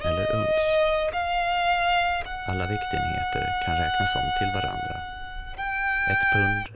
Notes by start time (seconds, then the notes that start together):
0.00 D#5
1.13 F5
2.25 F#5
5.57 G5